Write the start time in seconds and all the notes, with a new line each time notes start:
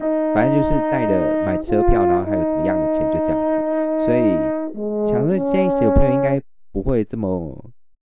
0.00 D#4
1.67 F4
2.23 D#4
4.74 G#3
5.29 C#4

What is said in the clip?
反正就是带了买车票，然后还有怎么样的钱，就这样子。所以想说，现在小朋友应该不会这么